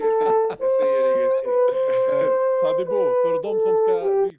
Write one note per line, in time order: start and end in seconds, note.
0.00 0.56 A4
0.59 1.44 C5
1.44 1.72 B4
1.72 2.86 C5
2.86 3.43 B4
3.44 4.01 A4
4.01 4.29 G4